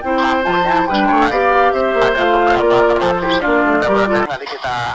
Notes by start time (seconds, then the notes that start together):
0.00 C4 E4 C5 G5
0.43 F3 F4 A5
0.67 E4
0.86 G3 D4 B4 G5
1.07 A3 C#5
1.29 B3 G4 D5 F5
1.72 C4 C5 E5
1.93 A#3
2.16 A3 F4 F5
2.58 A#3 A#4 D5
2.99 F3 A4 C5
3.21 E4 G4
3.41 A#3 D4 F4 D5
3.64 A3
3.85 G3 G4 A#4
4.06 F4 A4